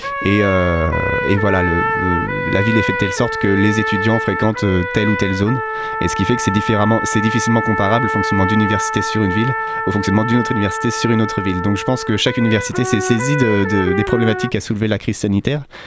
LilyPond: \new Staff \with { instrumentName = "trumpet" } { \time 4/4 \tempo 4 = 132 cis''2 b'4 a'4~ | a'4 b'2 a'4~ | a'2 b'2 | a'1~ |
a'1~ | a'1~ | a'2. b'4 | fis'4 b'4 a'8 g'8 fis'4 | }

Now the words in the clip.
Et, euh, et voilà, la ville est faite de telle sorte que les étudiants fréquentent euh, telle ou telle zone. Et ce qui fait que c'est difficilement comparable le fonctionnement d'une université sur une ville au fonctionnement d'une autre université sur une autre ville. Donc je pense que chaque université s'est saisie de, des problématiques à soulever la crise sanitaire